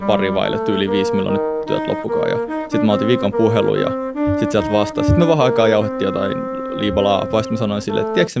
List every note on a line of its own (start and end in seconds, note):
0.00 0.40 G3
0.42 0.83 A3
0.86 1.25 A#3
1.25 1.65 D#3
1.65 2.07 D#4
2.07 2.47 A#3
2.47 2.68 D#4
2.71 2.88 D4
2.88 3.29 C4
3.31 3.73 A#3
3.73 4.14 C4
4.14 4.55 D4
4.57 4.94 D#4
4.94 5.36 D4
5.38 5.78 A#3
5.78 7.85 C4
7.87 8.27 A3